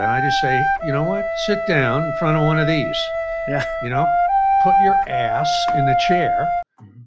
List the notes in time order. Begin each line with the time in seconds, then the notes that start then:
0.00 G5
0.78 E5
3.91 F5
4.27 G5
5.09 F5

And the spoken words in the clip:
And I just say, you know what? Sit down in front of one of these. Yeah. You know, put your ass in the chair, Mhm.